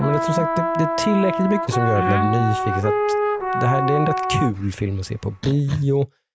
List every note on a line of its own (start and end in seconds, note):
0.00 1.70 E4
1.72 2.83 F#4
2.83 3.39 G#4
3.40 4.53 F#4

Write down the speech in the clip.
men det, är som sagt, det, det är tillräckligt mycket som gör att jag blir Mm. nyfiken. Så att det, här, det är en rätt kul film att se på bio.